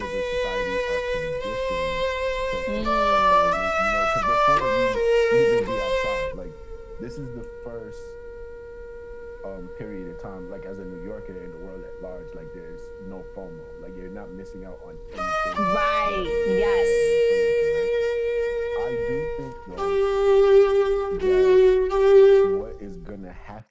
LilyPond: \new Staff \with { instrumentName = "viola" } { \time 4/4 \tempo 4 = 85 b'2 c''2 | d''4 e''4 d''8 c''8 ais'4 | c''4 ais'2.~ | ais'1~ |
ais'1~ | ais'4. dis''8 d''4 ais'4~ | ais'1 | g'2 fis'4 g'4 | }